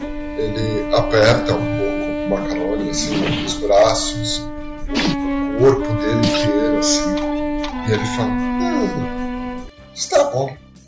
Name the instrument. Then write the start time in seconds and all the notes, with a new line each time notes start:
viola
0.00 D4
4.87 C#4
5.79 D4
7.71 B3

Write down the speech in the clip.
Ele aperta um pouco o macarone, assim, os braços, o, o corpo dele inteiro, assim. E ele fala: Hum, está bom.